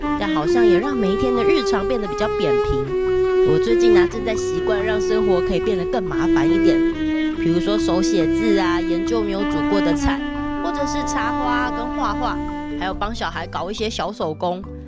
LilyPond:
\new Staff \with { instrumentName = "viola" } { \time 4/4 \tempo 4 = 147 d'8 dis'8 f'4 g'2~ | g'4 gis'2 fis'4~ | fis'4 f'4 fis'2~ | fis'2. e'4~ |
e'4 dis'4 e'2~ | e'2. d'4~ | d'8 cis'8 d'2.~ | d'1 | }